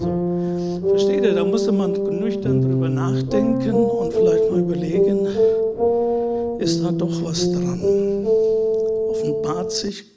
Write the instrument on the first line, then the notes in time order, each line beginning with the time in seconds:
tuba
0.00 F3
0.81 G3
2.44 C3
3.30 C4
3.71 A#3
4.13 A3
4.50 F3
4.93 G3
5.34 A3
5.77 A#3
6.59 E3
7.36 F3
7.82 G3
8.23 A3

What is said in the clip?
so. Versteht ihr, da musste man nüchtern drüber nachdenken und vielleicht mal überlegen, ist da doch was dran? Offenbart sich